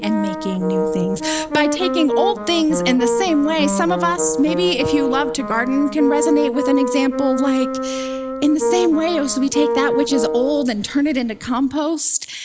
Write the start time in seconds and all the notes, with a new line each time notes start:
0.00 D#4
0.58 D#3
1.19 D#4
1.49 D4
1.78 C4
2.07 A#3
2.34 G#3
2.69 F3
2.97 A#3
3.25 G#3
3.57 G3
3.85 F3
4.15 D#3
4.44 F3
4.76 D#3
5.37 G#3
5.96 A#3
6.52 B3
7.09 C4
8.59 A#3
8.90 G#3
9.52 A#3
10.08 D#3